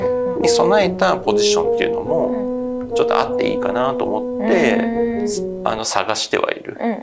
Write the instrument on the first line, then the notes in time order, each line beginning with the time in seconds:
tuba
0.00 B3
0.41 A#3
0.82 F#3
1.25 G#3
1.63 A#3
2.05 B3
2.90 A#3
3.26 B3
4.95 A#3
5.15 G#3
5.34 F#3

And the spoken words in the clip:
に備えたポジションっていうのもちょっとあっていいかなと思って、あの探してはいる、